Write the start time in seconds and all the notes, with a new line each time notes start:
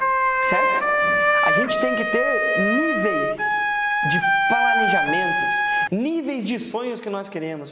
0.00 C5
0.80 D5
1.67 D#5
3.37 G#5
4.21 G5
5.06 G#5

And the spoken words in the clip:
certo? A gente tem que ter níveis de planejamentos, níveis de sonhos que nós queremos.